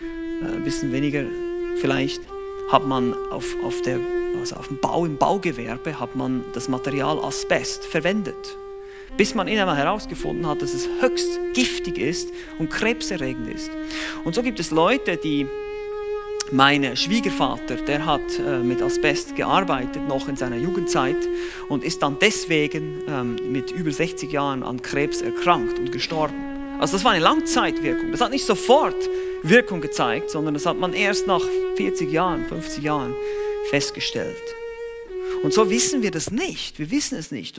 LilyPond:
\new Staff \with { instrumentName = "viola" } { \time 4/4 \tempo 4 = 53 e'4 f'4 g'4 f'4 | g'1 | c'4 f'2 dis'4~ | dis'4 gis'2 cis'8 dis'8 |
f'4 cis'4 f'4 fis'4~ | fis'2 f'4 cis'4 | e'4 fis'4 gis'4 fis'4~ | fis'8 e'16 dis'16 gis'4 ais'4 fis'4 | }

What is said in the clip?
äh, ein bisschen weniger vielleicht, hat man auf, auf, der, also auf dem Bau, im Baugewerbe, hat man das Material Asbest verwendet bis man einmal herausgefunden hat, dass es höchst giftig ist und krebserregend ist. Und so gibt es Leute, die mein Schwiegervater, der hat äh, mit Asbest gearbeitet, noch in seiner Jugendzeit, und ist dann deswegen ähm, mit über 60 Jahren an Krebs erkrankt und gestorben. Also das war eine Langzeitwirkung. Das hat nicht sofort Wirkung gezeigt, sondern das hat man erst nach 40 Jahren, 50 Jahren festgestellt. Und so wissen wir das nicht. Wir wissen es nicht.